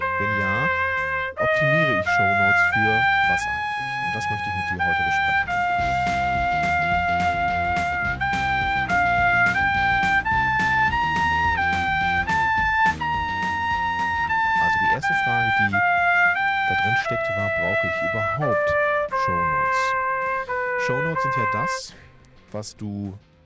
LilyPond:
\new Staff \with { instrumentName = "trumpet" } { \time 4/4 \tempo 4 = 88 c''2 dis''4 f''4 | g''4 gis''2 g''4 | f''1 | g''4 f''4 g''4 a''4 |
ais''4 g''4 a''4 ais''4~ | ais''4 a''4 g''4 f''4 | g''4 e''2 d''4 | c''2 b'4 c''4 | }